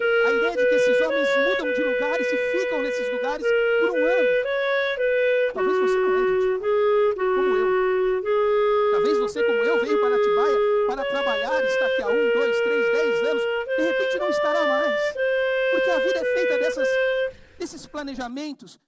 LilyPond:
\new Staff \with { instrumentName = "clarinet" } { \time 4/4 \tempo 4 = 111 ais'4 b'4 cis''4 b'4~ | b'2~ b'16 ais'4 b'8.~ | b'16 cis''4 b'4 fis'4.~ fis'16~ | fis'16 gis'4 fis'2 gis'8.~ |
gis'4~ gis'16 ais'4 gis'4.~ gis'16~ | gis'16 cis''4 c''4 ais'4.~ ais'16~ | ais'4~ ais'16 c''4 d''4.~ d''16 | c''2 b'4 c''4 | }